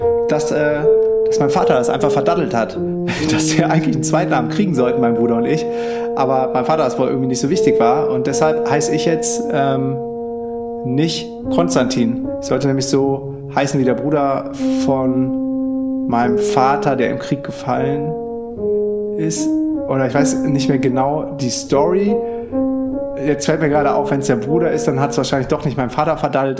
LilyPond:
\new Staff \with { instrumentName = "tuba" } { \time 4/4 \tempo 4 = 76 ais4 a4 ais8 gis8 fis8 f8 | dis2 ais2~ | ais4. a4 ais4.~ | ais2~ ais8 c'4 cis'8~ |
cis'8 cis4 cis'4 c'4.~ | c'8 gis4 cis'4 ais4 gis8~ | gis8 dis'8 cis'8 c'4 cis'4 gis8 | ais8 c'8 cis'4 gis4 ais4 | }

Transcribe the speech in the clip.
dass, äh, dass mein Vater das einfach verdattelt hat. Dass wir eigentlich einen Zweitnamen kriegen sollten, mein Bruder und ich. Aber mein Vater das wohl irgendwie nicht so wichtig war. Und deshalb heiße ich jetzt ähm, nicht Konstantin. Ich sollte nämlich so heißen wie der Bruder von meinem Vater, der im Krieg gefallen ist. Oder ich weiß nicht mehr genau die Story. Jetzt fällt mir gerade auf, wenn es der Bruder ist, dann hat es wahrscheinlich doch nicht mein Vater verdattelt.